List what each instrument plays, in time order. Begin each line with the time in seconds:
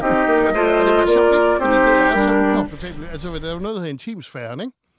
0.00 bassoon C4, clarinet D#4, oboe G4, flute D#5
0.26 bassoon A#3
0.53 bassoon A3, clarinet F4, oboe C5
1.05 bassoon A#3, oboe A#4, flute D5
1.57 bassoon C4, clarinet D#4, oboe G4, flute C5
2.12 bassoon G3, clarinet D4, flute A#4